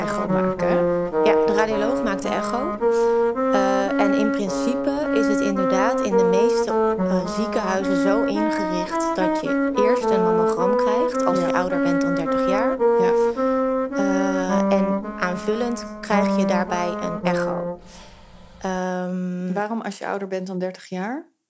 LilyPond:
\new Staff \with { instrumentName = "bassoon" } { \time 4/4 \tempo 4 = 108 gis8 fis8 f4 dis4 cis4 | gis4 ais4 c'4 cis'4 | cis4 cis'4 c'4 ais4 | a8 fis8 gis4 cis'4 dis'4 |
e'8 dis'8 cis'8 b8 a4 b4 | c'4 cis'4 c'4 ais4 | c'4 cis'4 g4 gis4~ | gis4 g4 gis4 f4 | }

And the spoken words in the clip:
echo maken. Hè? Ja, de radioloog maakt de echo. Uh, en in principe is het inderdaad in de meeste uh, ziekenhuizen zo ingericht dat je eerst een mammogram krijgt als Ja. je ouder bent dan 30 jaar. Ja. Uh, en aanvullend krijg je daarbij een echo. Um, Waarom als je ouder bent dan 30 jaar?